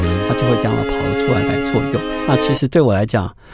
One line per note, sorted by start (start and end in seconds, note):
0.00 0.66 C4
0.00 0.65 D#4
0.00 2.27 G#4
0.00 0.67 D#5
0.66 1.95 C#4
0.66 1.91 F5
1.91 2.58 C4
1.91 2.58 D#4
1.91 2.56 D#5
2.28 2.58 A4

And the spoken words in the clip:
它就会将它跑了出来来作用。那其实对我来讲，